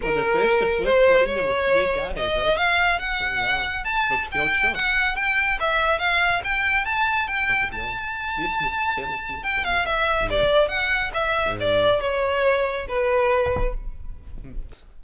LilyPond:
\new Staff \with { instrumentName = "violin" } { \time 4/4 \tempo 4 = 140 ais'2 c''4 cis''4~ | cis''4 dis''4 f''4 fis''4~ | fis''4 a''4 g''4 fis''4 | g''4 e''4 f''4 g''4 |
a''4 g''4 a''2~ | a''2 g''8 f''8 e''4 | d''4 fis''4 e''4 d''4 | cis''2 b'2 | }